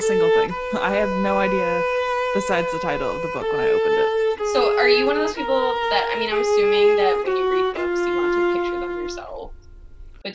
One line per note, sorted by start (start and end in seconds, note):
0.00 0.48 A4
0.49 3.39 B4
3.40 4.37 A4
4.38 5.34 G#4
5.35 6.29 A#4
6.29 7.25 G#4
7.25 7.74 F#4
7.76 9.22 F4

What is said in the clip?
single thing. I have no idea besides the title of the book when I opened it. So, are you one of those people that I mean, I'm assuming that when you read books, you want to picture them yourself, but